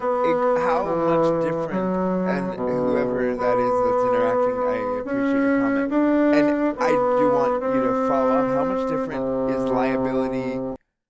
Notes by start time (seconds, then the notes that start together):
0.00 B3
0.83 E3
1.70 F#3
2.55 B2
3.36 B3
5.04 C#4
5.89 D4
6.77 B3
7.60 C4
9.10 C3